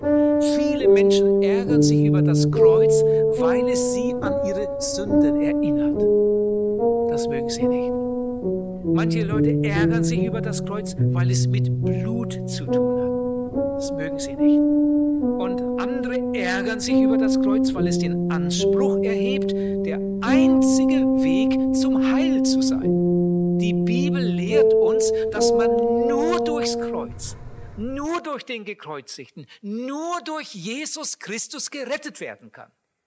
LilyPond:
\new Staff \with { instrumentName = "tuba" } { \time 4/4 \tempo 4 = 71 d'4 g4 d4 a4 | b4 cis'4 d'4 gis4 | ais4 b4 fis8 e8 d8 e8 | fis4 b,4 fis4 b4 |
cis'4 d'4 b2 | c'4 f4 g2 | c'2. f4~ | f4 a4 ais2 | }